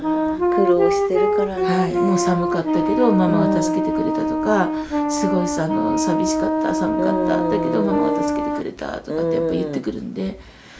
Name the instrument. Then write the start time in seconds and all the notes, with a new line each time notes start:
saxophone
0.00 D#4
0.37 F4
0.75 G4
1.10 G#4
1.51 F#4
1.88 F4
2.61 D#4
4.87 D4
5.63 D#4
7.86 D4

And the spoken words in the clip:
苦労してるからね、はい、もう寒かったけどママが助けてくれたとか、うん、すごいあの寂しかった寒かっただけどママが助けてくれたとかってやっぱ言ってくるんで、